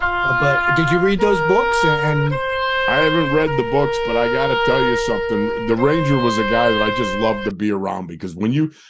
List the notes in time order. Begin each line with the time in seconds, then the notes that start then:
0.00 F4
1.19 A#4
2.31 C5
3.46 A#4
5.77 C5